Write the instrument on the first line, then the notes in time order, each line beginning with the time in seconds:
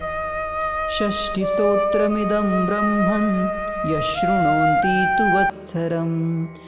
flute
0.00 D#5
1.39 D5
2.08 D#5
4.14 F5
4.82 G5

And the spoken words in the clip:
षष्ठिस्तोत्रमिदं ब्रह्मन्। यशृणोन्ति तु वत्सरम्।